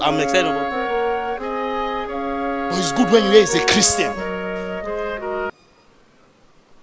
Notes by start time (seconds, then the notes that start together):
0.00 C#4 G#4 C#5 F5
0.69 C4 A#4 F#5
0.87 A#3
1.37 C4 G#4 D#5 G#5
2.06 C#4 C#5 F5
3.11 C4
3.46 A#3 F#4 F#5
3.78 G#3 G#4 F5
4.15 F#3 A#4 D#5
4.82 G#3 G#4 C5
5.17 F#4 A#4